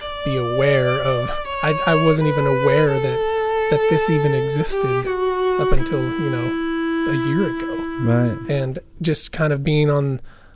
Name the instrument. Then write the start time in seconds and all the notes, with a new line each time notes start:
violin
0.00 D5
1.45 C#5
2.20 B4
2.87 A4
4.70 G4
5.05 F#4
5.78 E4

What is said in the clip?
be aware of I I wasn't even aware that that this even existed up until, you know, a year ago Right. and just kind of being on